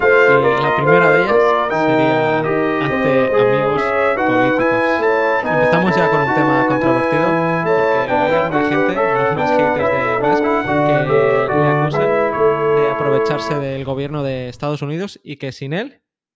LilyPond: <<
  \new Staff \with { instrumentName = "trumpet" } { \time 4/4 \tempo 4 = 141 f''4 d''8 dis''8 f''4 d''4 | g''4.~ g''16 dis''2~ dis''16~ | dis''8. e''4 fis''4 gis''4 a''16~ | a''8. gis''4 a''2 gis''16~ |
gis''2 a''4 g''4 | fis''4 e''8 fis''8 g''8 fis''8 e''4 | fis''2 e''4 d''4 | e''4 cis''2. | }
  \new Staff \with { instrumentName = "horn" } { \time 4/4 c''4 ais'4 c''4 ais'4~ | ais'2~ ais'8. c''4~ c''16~ | c''8. cis''4 b'2 cis''16~ | cis''8. b'4 a'4 b'4~ b'16~ |
b'2 cis''4 b'4 | a'8 b'8 cis''4 b'4. a'8~ | a'4 d''4 cis''4 a'4 | b'4 a'2. | }
  \new Staff \with { instrumentName = "trombone" } { \time 4/4 f'1 | dis'4.~ dis'16 g'2 gis'16~ | gis'4.~ gis'16 fis'4 e'4~ e'16~ | e'8. dis'4 e'4 fis'4~ fis'16 |
e'2. d'8 e'8 | fis'8 g'8 a'4 d'4 e'4 | d'8 e'8 fis'4 g'4 fis'4 | e'1 | }
  \new Staff \with { instrumentName = "tuba" } { \time 4/4 a4 ais4 a4 ais4 | dis4.~ dis16 dis'4 c'4 gis16~ | gis8. cis'4 dis'4 e'4 a16~ | a8. b4 cis'4 dis'4~ dis'16 |
e'4 e4 a4 b8 cis'8 | d'4 cis'4 b4 cis'4 | d'4 d4 a4 d4 | gis4 a2. | }
>>